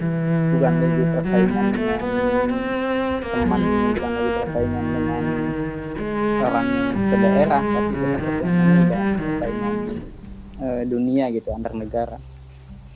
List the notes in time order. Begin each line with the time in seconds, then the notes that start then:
0.00 E3
1.24 F#3
1.49 G3
1.76 A3
1.99 B3
2.49 C4
3.22 A#3
3.46 G#3
3.98 A#3
4.46 D#3
5.98 G#3
6.46 C#4
6.94 G3
7.44 G#3
7.93 C#3
8.18 D#3
8.43 F3
8.93 G3
9.18 D#3
9.45 G#3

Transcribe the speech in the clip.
Bukan lagi persaingan dengan teman bukan lagi persaingan dengan orang yang sedaerah tapi kita persaingannya udah persaingan eh, dunia gitu antar negara.